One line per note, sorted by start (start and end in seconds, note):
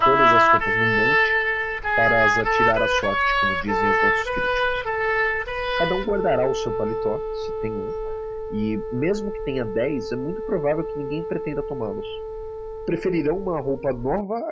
0.00 0.59 E4
0.59 1.80 A4
1.83 2.44 G#4
2.44 2.74 A4
2.75 3.02 B4
3.02 3.63 C#5
3.67 4.25 A4
4.25 4.84 B4
4.84 5.45 A4
5.47 6.06 B4
6.06 14.21 A4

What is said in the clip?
todas as roupas no monte, para as atirar à sorte, como dizem os nossos críticos. Cada um guardará o seu paletó, se tem um, e mesmo que tenha dez, é muito provável que ninguém pretenda tomá-los. Preferirão uma roupa nova